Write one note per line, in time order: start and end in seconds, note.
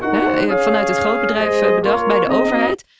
0.00 0.47 D#4
0.00 0.45 F#4
0.00 0.24 A#4
0.00 0.46 F#5
0.24 0.46 C5
0.47 1.38 C#4
0.47 1.82 G#4
0.47 1.38 C#5
0.47 1.37 F5
1.37 1.84 G#3
1.37 1.83 C5
1.37 1.82 D#5
1.82 2.26 A#3
1.82 2.28 F4
1.82 2.28 A#4
1.82 2.29 C#5
2.26 2.71 C4
2.26 2.73 D#4
2.26 2.50 G#4
2.26 2.74 D#5
2.52 2.74 F#4